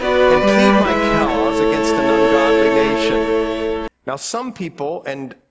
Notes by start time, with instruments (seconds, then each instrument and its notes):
0.00 cello B3, viola F#4, violin B4 D5
0.41 cello G3, viola G4
0.85 cello G#3, viola E4, violin E5
1.24 cello A3, violin A4 C#5